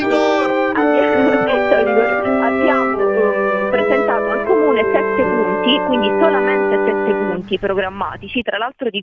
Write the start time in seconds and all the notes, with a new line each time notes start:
0.00 D#4 G4 A#4 G5
0.37 C5
0.74 D4 A4 D5 F#5
1.13 C4
1.47 B3 G4 G5
1.85 F5
2.23 C4 E5
2.57 C5
2.96 G3 B4 D5
3.71 G#3 E4 E5
4.08 D5
4.45 A3 A4 C5
4.81 G3
5.18 F#3 D4
5.91 G3 G4 B4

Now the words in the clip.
Igor! Abbiamo, Ciao Igor. Abbiamo um, presentato al Comune sette punti, quindi solamente sette punti programmatici, tra l'altro di